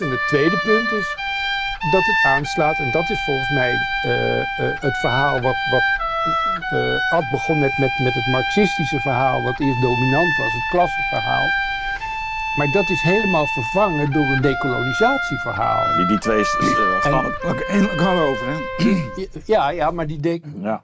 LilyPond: \new Staff \with { instrumentName = "oboe" } { \time 4/4 \tempo 4 = 100 d''2 g''4 a''4 | g''1 | fis''4 g''4 e''4 fis''4 | g''1 |
a''2 g''2 | a''2.~ a''8 g''8 | f''2 e''4 d''4~ | d''4 c''2. | }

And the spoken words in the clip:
En het tweede punt is dat het aanslaat. En dat is volgens mij eh, eh, het verhaal wat. wat eh Ad begon net met, met het marxistische verhaal, wat eerst dominant was, het klassenverhaal. Maar dat is helemaal vervangen door een decolonisatieverhaal. Die, die twee eh, gaan elkaar over. Hè? Ja, ja, maar die de Ja.